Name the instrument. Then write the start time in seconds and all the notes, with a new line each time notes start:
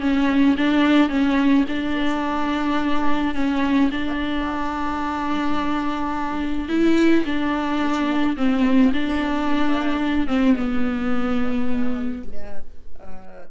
viola
0.00 C#4
0.57 D4
1.09 C#4
1.68 D4
3.34 C#4
3.91 D4
6.68 E4
7.24 D4
8.36 C4
8.93 D4
10.27 C4
10.56 B3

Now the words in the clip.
пижамы, для ну как бы которые держат, я не знаю, как это называется правильно, а, там ватные палочки, да, упаковку, Мгм. допустим, Или кукол на чайник. Ну, очень много кукол нам бутылки предложили. по-разному декорированные, бокалы для э,